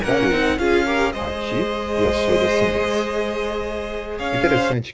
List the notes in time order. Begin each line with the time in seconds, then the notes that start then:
0.00 A#3 C#4 A#4 F#5
0.31 C4 D#4
0.58 C#4 F4 G#4 F5
0.85 G4 A#4
1.12 G#3 G#4 C5 D#5
4.18 C#4 C#5 F5
4.48 C5